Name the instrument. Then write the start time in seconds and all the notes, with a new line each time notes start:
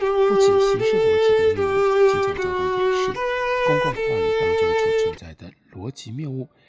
violin
0.00 G4
0.79 A4
1.56 G4
2.37 F#4
3.14 B4
3.95 A4